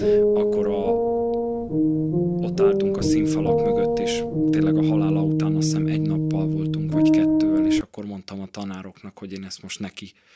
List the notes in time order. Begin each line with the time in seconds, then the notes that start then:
0.00 G#3
0.83 A#3
1.69 D#3
2.11 F3
2.57 G3
3.00 D#3
3.45 A#3
4.31 D#3
6.92 D#4